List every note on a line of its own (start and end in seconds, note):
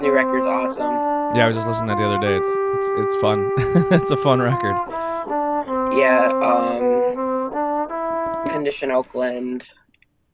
0.00 0.75 C4
0.76 1.51 D4
1.52 1.88 E4
1.88 2.25 F4
2.25 4.49 G4
4.49 4.86 F4
4.89 5.27 E4
5.28 5.65 D4
5.65 6.76 C4
6.76 7.14 B3
7.14 7.51 C4
7.53 7.88 D4
7.88 8.63 E4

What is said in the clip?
new record's awesome. Yeah, I was just listening to that the other day. It's it's it's fun. it's a fun record. Yeah, um, Condition Oakland.